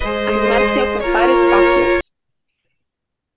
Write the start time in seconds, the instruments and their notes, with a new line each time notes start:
0.00 cello G#3, viola G#4, violin C5 D#5
1.00 cello A#3, viola F4, violin A#4 C#5